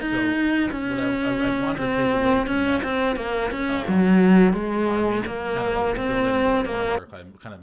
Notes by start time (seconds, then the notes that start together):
0.00 D#4
0.71 C#4
1.77 C4
2.46 C#4
2.83 C4
3.16 A#3
3.51 C#4
3.87 F#3
4.53 G#3
5.26 A#3
5.96 C4
6.65 A#3